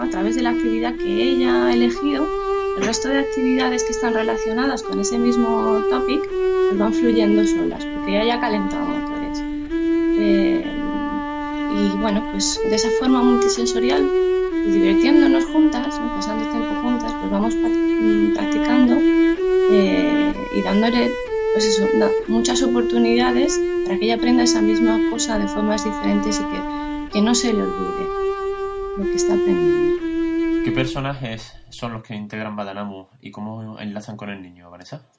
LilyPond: \new Staff \with { instrumentName = "viola" } { \time 4/4 \tempo 4 = 62 e'4 f'4 g'4 a'4~ | a'4 g'4. fis'8 e'4 | d'2 e'4 d'4~ | d'4 a'8 g'8 fis'4 e'4 |
d'2 e'4 d'8 e'8 | fis'8 d'8 b'4 a'4 f'4~ | f'4 e'4 d'2 | g'2 f'4 e'4 | }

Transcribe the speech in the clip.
a través de la actividad que ella ha elegido, el resto de actividades que están relacionadas con ese mismo topic, pues van fluyendo solas, porque ella ya ha calentado motores. Eh, y bueno, pues de esa forma multisensorial y divirtiéndonos juntas, ¿no? pasando tiempo juntas, pues vamos mm, practicando eh, y dándole pues eso, muchas oportunidades para que ella aprenda esa misma cosa de formas diferentes y que, que no se le olvide lo que está aprendiendo. ¿Qué personajes son los que integran Badanamu y cómo enlazan con el niño, Vanessa?